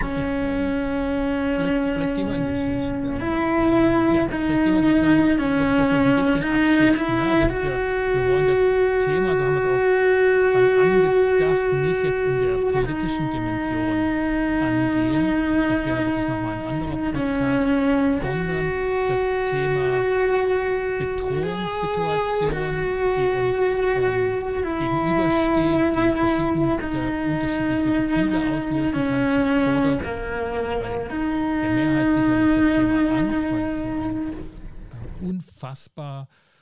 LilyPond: \new Staff \with { instrumentName = "cello" } { \time 4/4 \tempo 4 = 56 cis'2. e'4 | dis'4 cis'4 dis'8 e'8 fis'4~ | fis'1 | dis'1 |
cis'4 fis'2. | gis'4 fis'2 e'4~ | e'4 dis'2 cis'4 | ais4 dis'2. | }